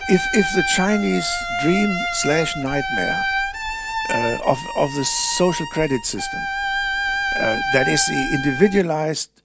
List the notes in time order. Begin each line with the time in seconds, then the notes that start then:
0.00 G5
0.88 F5
2.66 G5
3.53 A5
4.42 A#5
6.17 G5